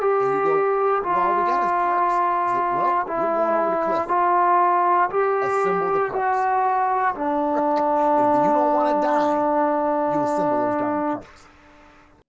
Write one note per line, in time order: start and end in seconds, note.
0.00 1.02 G4
1.03 3.06 F4
3.07 4.08 E4
4.08 5.09 F4
5.09 6.11 G4
6.12 7.14 F#4
7.15 11.21 D4